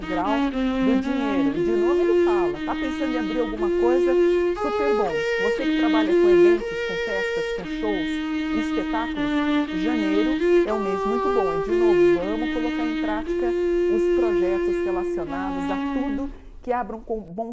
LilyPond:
\new Staff \with { instrumentName = "viola" } { \time 4/4 \tempo 4 = 118 dis'8 cis'8 c'4 cis'4 f'4~ | f'4 dis'2 f'4~ | f'4 gis'4 ais'4 dis'4 | f'4 ais'2 dis'4~ |
dis'2 d'4 dis'4~ | dis'8 f'8 g'2 f'4 | dis'2 f'2~ | f'2 cis'2 | }